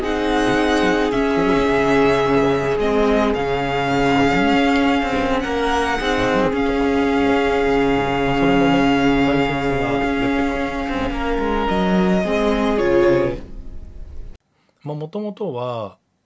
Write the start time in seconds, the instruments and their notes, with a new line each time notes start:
0.00 cello C4, viola D#4, violin G#4 F#5
1.11 cello C#4, viola C#4, violin E5
1.68 cello C#3
2.78 cello G#3, viola C4, violin D#5
3.34 cello C#3, viola C#4, violin F5
4.34 cello C#4
5.02 cello C4
5.39 cello A#3, violin A#4 F#5
5.99 cello C4, viola D#4, violin G#4
6.51 viola C#4, cello C#4, violin F5
7.64 cello C#3
10.03 cello C#4
10.88 cello C4
11.10 cello A#3, violin A#4
11.39 cello G#3
11.67 cello F#3, violin D#5
12.23 cello G#3, viola C4, violin G#4
12.77 cello C#3, viola F4, violin C#5